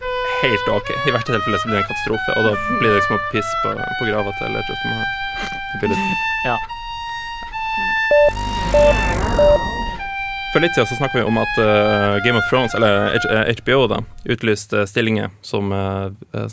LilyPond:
\new Staff \with { instrumentName = "oboe" } { \time 4/4 \tempo 4 = 144 b'2 cis''4 dis''4 | e''8 gis''8 fis''4 d''2 | e''4 fis''4 g''2~ | g''2 a''2 |
ais''2 a''2 | ais''4 a''4 ais''2 | g''2. gis''4 | g''4 f''4 g''8 f''8 dis''8 f''8 | }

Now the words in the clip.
helt OK. I verste tilfelle så blir det en katastrofe, og da blir det liksom å pisse på, på grava til Edge of Tomorrow. Det blir litt Ja. For litt siden så snakka vi om at uh, Game of Thrones, eller H eh, HBO, da, utlyste stillinger som uh,